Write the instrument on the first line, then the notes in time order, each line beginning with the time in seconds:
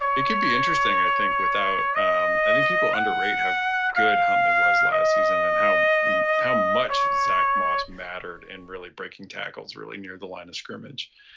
trumpet
0.00 C#5
1.94 D#5
2.93 F#5
3.95 F5
4.91 D#5
6.89 C#5